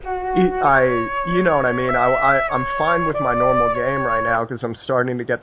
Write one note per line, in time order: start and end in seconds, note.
0.03 0.64 F#4
0.64 1.88 C#5
1.88 2.48 E5
2.48 3.11 C#5
3.12 3.74 D5
3.74 4.36 C#5